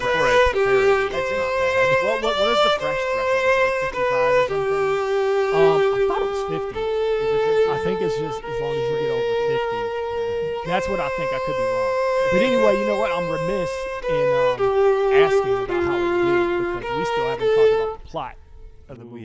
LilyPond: \new Staff \with { instrumentName = "violin" } { \time 4/4 \tempo 4 = 107 b'4 g'4 c''2 | d''4 c''2 b'4 | g'1 | a'2. ais'4~ |
ais'2. c''4~ | c''1~ | c''4 b'4 g'2 | f'2 ais'4 a'4 | }